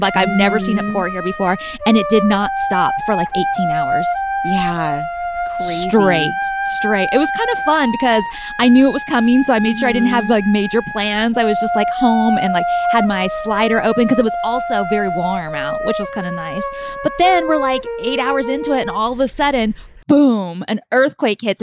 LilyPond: \new Staff \with { instrumentName = "flute" } { \time 4/4 \tempo 4 = 101 f''4 dis''2 d''4 | g''4 gis''8 g''8 f''4 g''4 | f''2 g''2~ | g''4 ais''4 gis''2~ |
gis''2. f''4 | fis''4 f''4 dis''2 | f''2 dis''4 cis''4~ | cis''4 c''4 ais'2 | }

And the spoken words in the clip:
Like I've never seen it Mhm. pour here before. And it did not stop for like 18 hours. Yeah, it's crazy. Straight, straight. It was kind of fun because I knew it was coming. So I made sure I didn't have like major plans. I was just like home and like had my slider open because it was also very warm out, which was kind of nice. But then we're like eight hours into it and all of a sudden, boom, an earthquake hits.